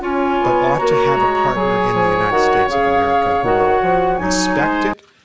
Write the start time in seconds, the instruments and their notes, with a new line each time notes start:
0.00 bassoon C#4, clarinet F4, oboe C#5, flute G#5
0.41 bassoon B3
0.77 bassoon A#3, clarinet F#4, flute A#5
1.15 bassoon G#3
1.54 bassoon F#3, clarinet G#4, flute G#5
1.93 bassoon F3
2.29 bassoon D#3, clarinet F#4, flute F#5
2.66 bassoon C#3, clarinet G#4, flute F5
3.42 bassoon D#3, clarinet F#4, flute F#5
3.81 bassoon F3
4.17 bassoon F#3, clarinet D#4, flute G#5
4.56 bassoon G#3, oboe C5